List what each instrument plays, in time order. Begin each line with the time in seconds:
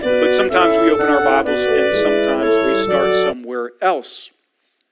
0.00 tuba B3, clarinet B4 D5
0.07 horn F#4
0.48 tuba C#4, horn E4, clarinet A4 E5
0.98 horn D4, tuba D4, clarinet F#5
1.22 tuba C#4, horn E4
1.44 tuba B3, horn F#4, clarinet B4 D5
1.66 tuba A3
1.92 tuba G#3, horn E4
2.39 tuba A3, clarinet A4 C#5
2.62 tuba G3
2.87 tuba F#3, horn F#4, clarinet D5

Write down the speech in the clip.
but sometimes we open our Bibles and sometimes we start somewhere else.